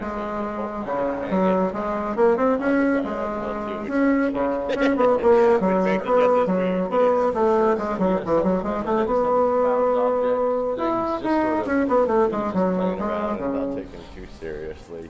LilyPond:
\new Staff \with { instrumentName = "bassoon" } { \time 4/4 \tempo 4 = 139 gis2 cis4 fis4 | gis4 ais8 c'8 cis'4 gis4~ | gis4 cis'4 cis4 cis'8 b8 | ais4 fis4 b4 fis4 |
b4 a4 gis8 fis8 e8 fis8 | gis8 a8 b2.~ | b4 e'4 dis'4 cis'8 b8 | a8 gis8 fis4 gis4 cis4 | }